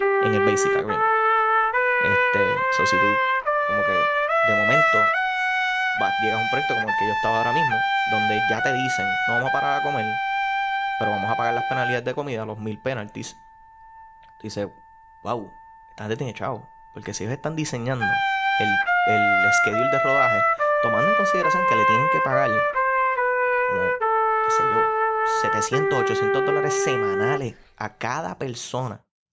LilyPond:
\new Staff \with { instrumentName = "trumpet" } { \time 4/4 \tempo 4 = 70 g'4 a'4 b'4 c''4 | d''4 e''4 fis''4 g''4 | a''4 g''4 fis''4 g''4~ | g''2 a''2~ |
a''1~ | a''4 g''4 f''4 e''4 | d''4 c''4 d''8 c''8 b'4 | a'2 g'2 | }